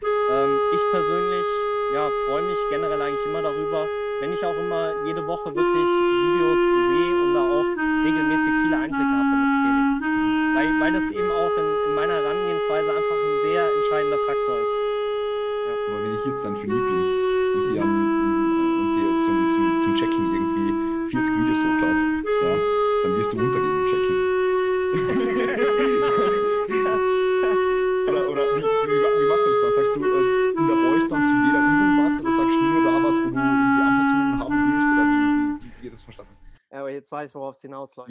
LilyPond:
\new Staff \with { instrumentName = "clarinet" } { \time 4/4 \tempo 4 = 54 gis'1~ | gis'4 f'2 dis'4 | cis'4 dis'4 gis'2~ | gis'2. fis'4 |
e'2. dis'4 | gis'4 fis'2 gis'4 | fis'4. gis'16 a'16 gis'4 fis'8 e'8 | d'4 e'4 cis'4 d'4 | }